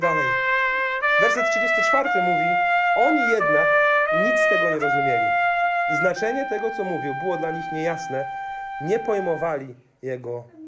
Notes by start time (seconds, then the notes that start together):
0.01 C5
1.01 D5
1.35 E5
2.04 F5
3.39 D5
4.06 D#5
4.80 F5
6.14 G5